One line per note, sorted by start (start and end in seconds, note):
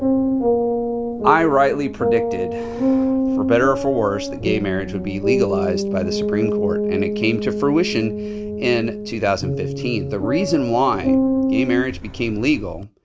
0.00 0.40 C4
0.40 1.19 A#3
1.19 1.99 G#3
1.99 2.79 A#3
2.79 3.59 C4
3.60 4.40 C#4
4.43 5.22 F#3
5.22 6.01 G3
6.01 9.41 G#3
9.41 10.19 C#3
10.19 10.99 C#4
11.03 11.83 C4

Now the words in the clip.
I rightly predicted, for better or for worse, that gay marriage would be legalized by the Supreme Court, and it came to fruition in 2015. The reason why gay marriage became legal,